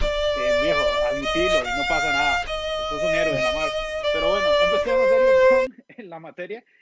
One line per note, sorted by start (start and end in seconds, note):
0.01 1.22 D5
1.22 1.63 D#5
1.64 2.45 F5
2.46 4.03 D#5
4.03 4.84 D5
4.86 5.67 C5